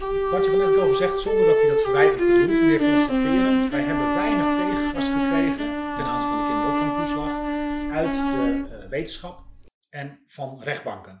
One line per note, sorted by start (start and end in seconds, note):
0.00 1.24 G4
1.26 1.84 A4
1.84 2.15 G4
2.18 2.48 F4
2.48 2.79 E4
2.79 3.08 D4
3.08 3.70 C4
3.71 4.95 D4
4.95 5.56 C#4
5.58 8.02 D4
8.02 8.64 C#4